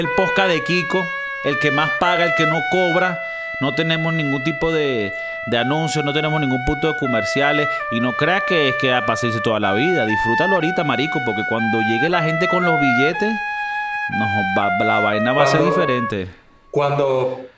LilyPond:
\new Staff \with { instrumentName = "trumpet" } { \time 4/4 \tempo 4 = 119 b'4 cis''2 d''4 | e''4 fis''4 e''2~ | e''2. fis''4~ | fis''2 e''4. d''8~ |
d''2. fis''4 | a''4 fis''2 g''4 | e''4 f''4 gis''2 | g''4 f''4 dis''4 cis''4 | }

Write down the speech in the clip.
el podcast de Kiko, el que más paga, el que no cobra no tenemos ningún tipo de, de anuncios, no tenemos ningún punto de comerciales y no creas que es que va a pasarse toda la vida. Disfrútalo ahorita, marico, porque cuando llegue la gente con los billetes, no, la vaina va a ser diferente. Cuando